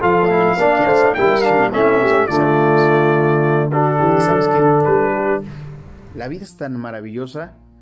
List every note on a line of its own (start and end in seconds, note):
0.00 0.56 F3
0.00 0.29 F4
0.00 0.57 A4
0.00 1.14 F5
0.29 0.57 E4
0.56 0.85 A#3
0.56 1.16 D4
0.56 0.85 D5
0.85 1.14 A3
0.85 1.13 C5
1.14 1.72 G3
1.14 1.42 E4
1.14 1.71 A#4
1.14 1.40 G5
1.40 1.71 D4
1.40 1.69 F5
1.72 2.29 A3
1.72 2.28 C#4
1.72 2.01 E4
1.72 2.27 E5
2.01 2.27 G4
2.27 4.00 D3
2.27 3.71 A3
2.27 3.70 F4
2.27 3.70 D5
3.71 5.43 D4
3.71 3.97 F#4
3.71 4.84 A4
3.97 4.28 E3
3.97 4.26 G4
4.27 4.55 F#3
4.27 5.13 A4
4.55 4.84 D3
4.84 5.43 G3
4.84 5.41 B4
5.13 5.42 G4